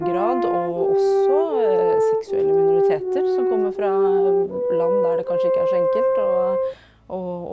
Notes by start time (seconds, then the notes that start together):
0.00 F4
0.76 G4
1.48 A4
2.27 G4
2.98 F#4
3.74 G4
4.49 B4
5.24 C5